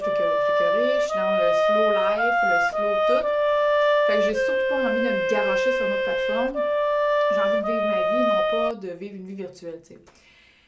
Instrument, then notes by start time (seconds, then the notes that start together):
clarinet
0.00 D5
1.08 D#5
2.17 F5
2.72 D#5
3.22 D5
4.32 C5
6.54 D5
7.62 D#5